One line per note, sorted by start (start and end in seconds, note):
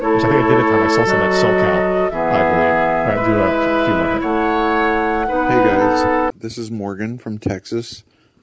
0.00 1.05 A3
0.00 1.05 E4
0.00 2.12 A4
0.00 1.05 C#5
1.05 2.10 F#3
1.05 2.10 F#4
1.05 2.09 D#5
2.09 3.14 E3
2.09 3.16 B3
2.09 3.15 G#4
2.09 4.20 E5
3.14 4.20 G#3
3.14 4.20 B4
3.21 5.27 E4
4.20 5.28 A3
4.20 5.25 C#5
4.20 6.30 F#5
5.27 6.30 B3
5.27 6.30 D#4
5.27 5.79 B4
5.79 6.30 A4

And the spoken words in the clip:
Which I think I did at the time. I sold some at SoCal, I believe. All right, do a, a few more here. Hey guys, this is Morgan from Texas.